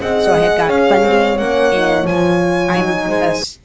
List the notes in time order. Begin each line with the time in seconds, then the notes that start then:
0.00 C4 G#4 D#5 F#5
0.33 G#3
0.66 C#4 C#5 F5
1.03 C4
1.37 A#3 C#4 F#5
1.72 D#4
2.04 F3 F4 G#5
2.73 F#3 D#4
3.08 G#3 C5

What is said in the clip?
So I had got funding and I'm a